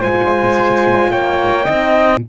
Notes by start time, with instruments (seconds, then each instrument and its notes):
0.00 cello G#3, horn F4, flute C5, trumpet G#5
1.11 cello A#3, flute C#5, trumpet G5
1.64 cello C4, horn D#4, flute D#5